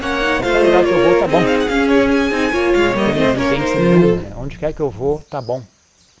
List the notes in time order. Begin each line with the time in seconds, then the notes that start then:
0.00 A#3 C#4 C#5 F#5
0.21 D#4
0.42 A3 F4 C5 F5
0.63 D#5
0.83 A#3 A#4 C#5
1.24 C4 D#4 G#4 D#5
1.46 F5
1.60 F#5
1.67 C#4 F5
1.88 C#5
2.11 G#5
2.31 C4 D#4
2.51 A#3 F4 C#5
2.73 G#3 F5
2.94 G3 A#3 D#5
3.14 A3 C4 C5
3.35 A#3 C#4 A#4 C#5
3.56 D#4 C5
3.77 F3 F4
3.99 A4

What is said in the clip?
Qualquer lugar que eu vou tá bom. Né? Não tem exigência nenhuma. Né? Onde quer que eu vou tá bom.